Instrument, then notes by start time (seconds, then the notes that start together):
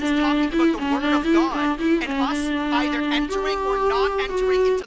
viola
0.00 D4
0.52 E4
0.78 C#4
1.01 D4
1.23 E4
1.53 D4
1.79 E4
2.05 C#4
2.28 D4
3.28 G4
4.29 F#4